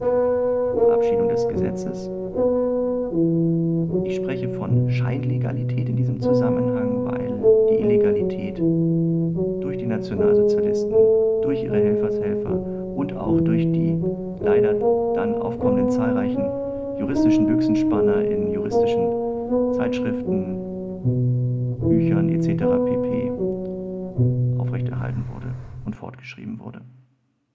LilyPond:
\new Staff \with { instrumentName = "tuba" } { \time 4/4 \tempo 4 = 77 b4 ais4 fis4 b4 | e4 fis4 b,2 | b4. a8 gis8 fis8 e4 | fis4 gis4 a4 gis4 |
fis4 e4 fis8 gis8 ais4 | b4 cis'4 dis'4 gis4 | ais4 b4 fis4 b,4 | e4 b4 fis4 b,4 | }